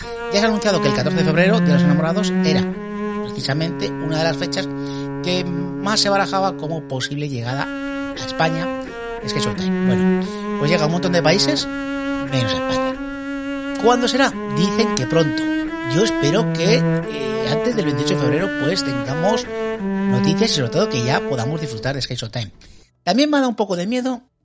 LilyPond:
\new Staff \with { instrumentName = "cello" } { \time 4/4 \tempo 4 = 88 ais4 gis8 fis8 f4 fis4 | gis4 cis2.~ | cis2. cis'4 | c'4 ais8 gis8 fis4 gis4 |
cis4 cis'4 c'4 cis'4~ | cis'4 gis4 dis'4 e'4 | e4 a4 d4 d'8 cis'8 | b8 a8 g4 a2 | }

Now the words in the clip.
Ya se ha anunciado que el 14 de febrero de los enamorados era precisamente una de las fechas que más se barajaba como posible llegada a España de Sky Showtime. Bueno, pues llega a un montón de países, menos a España. ¿Cuándo será? Dicen que pronto. Yo espero que eh, antes del 28 de febrero pues tengamos noticias y sobre todo que ya podamos disfrutar de Sky Showtime. También me ha dado un poco de miedo